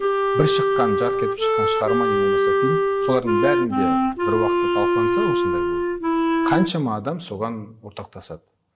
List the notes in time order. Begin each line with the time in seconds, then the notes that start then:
0.00 G4
1.38 A4
1.85 G4
3.23 F4
3.67 C4
4.16 F4
6.00 E4